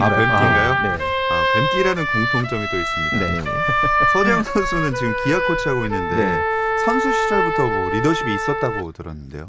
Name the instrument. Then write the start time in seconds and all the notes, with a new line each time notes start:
oboe
0.00 G4
0.98 C5
1.95 D5
2.43 E5
3.44 D5
4.45 C#5
4.91 B4
5.90 A4